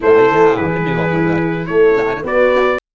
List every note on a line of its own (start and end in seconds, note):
0.00 0.57 A3
0.00 2.23 E4
0.00 0.55 A4
0.00 0.56 C5
0.55 1.68 E3
0.55 1.68 G#4
0.55 1.66 B4
1.66 2.23 A3
1.66 2.23 A4
1.66 2.22 C#5
2.23 2.79 B3
2.23 2.79 F#4
2.23 2.79 B4
2.23 2.79 D5